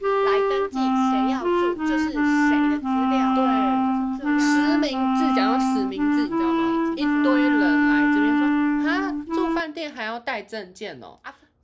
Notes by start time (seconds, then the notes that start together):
0.00 G4
0.71 C4
1.40 F4
1.75 D#4
2.12 D4
2.80 C4
4.21 D4
4.89 C4
5.94 D4
6.28 E4
6.97 D4
9.26 E4